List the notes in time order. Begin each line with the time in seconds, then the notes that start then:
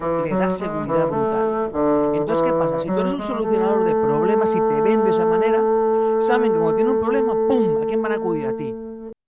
0.00 E3
0.30 F#3
0.59 G#3
0.86 E3
1.11 A3
1.72 D3
2.26 E3
2.87 F#3
3.17 G#3
3.41 A3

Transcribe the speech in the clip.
le da seguridad brutal. Entonces, ¿qué pasa? Si tú eres un solucionador de problemas y te ven de esa manera, saben que cuando tienen un problema, ¡pum!, ¿a quién van a acudir? A ti.